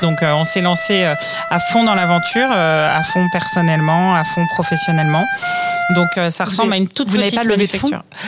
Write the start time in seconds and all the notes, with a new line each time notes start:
0.00 E5
1.52 F5
2.32 G5
3.07 A5
4.62 G5
5.41 F5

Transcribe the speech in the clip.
Donc, on s'est lancé à fond dans l'aventure, à fond personnellement, à fond professionnellement. Donc, ça Vous ressemble avez- à une toute vous petite pas levé de fonds manufacture.